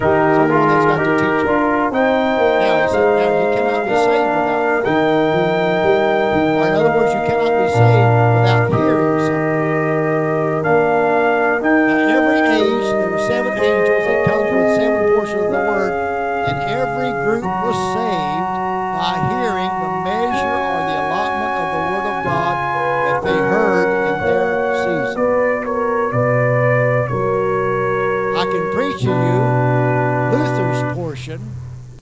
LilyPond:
<<
  \new Staff \with { instrumentName = "trumpet" } { \time 4/4 \tempo 4 = 62 ais'2 g''4 f''4~ | f''4 g''2 f''4~ | f''4 dis''2 f''4 | g''4 dis''2. |
f''2 ais''2~ | ais''4 gis''2. | fis''2 d''8 cis''8 d''4 | cis''2 b'2 | }
  \new Staff \with { instrumentName = "horn" } { \time 4/4 g'8 gis'8 ais'4 c''2 | ais'1~ | ais'1~ | ais'2 c''8 cis''8 dis''4~ |
dis''8 cis''2.~ cis''8~ | cis''2.~ cis''8 b'8 | ais'4 cis''4 b'8 ais'8 b'4 | ais'2 fis'2 | }
  \new Staff \with { instrumentName = "trombone" } { \time 4/4 dis'8 f'8 g'8 f'8 dis'2 | d'4 dis'2. | d'4 g'2 d'4 | dis'2 gis'2~ |
gis'2 fis'2~ | fis'2. f'4 | cis'4 fis'2.~ | fis'2 d'2 | }
  \new Staff \with { instrumentName = "tuba" } { \time 4/4 dis4 dis'8 d'8 c'8 ais8 gis4 | ais4 dis8 f8 g8 dis8 ais4 | ais,4 dis2 ais4 | dis'4 g4 gis8 ais8 c'8 gis8 |
cis'4 cis4 fis2~ | fis4 cis'2 cis4 | fis4 ais4 b4 b,4 | fis2 b,2 | }
>>